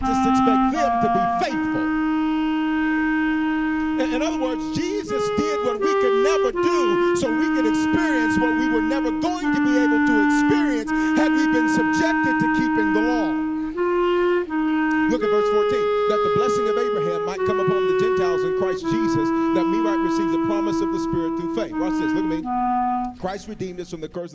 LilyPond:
\new Staff \with { instrumentName = "clarinet" } { \time 4/4 \tempo 4 = 83 c'4 ais4 dis'2~ | dis'2. gis'4 | g'4 f'4 dis'2~ | dis'4 d'2 dis'4~ |
dis'2. f'4 | dis'4 gis'2. | fis'2 e'2~ | e'2 dis'4 b4 | }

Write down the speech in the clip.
just expect them to be faithful. In other words, Jesus did what we could never do so we could experience what we were never going to be able to experience had we been subjected to keeping the law. Look at verse 14. That the blessing of Abraham might come upon the Gentiles in Christ Jesus, that we might receive the promise of the Spirit through faith. Watch this. Look at me. Christ redeemed us from the curse